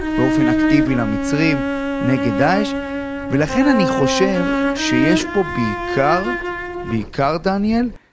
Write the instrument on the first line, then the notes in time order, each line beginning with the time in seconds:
cello
0.00 D#4
0.87 C#4
3.48 C4
4.34 C#4
4.76 D#4
5.21 F4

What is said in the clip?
באופן אקטיבי למצרים נגד דאעש, ולכן אני חושב שיש פה בעיקר, בעיקר דניאל,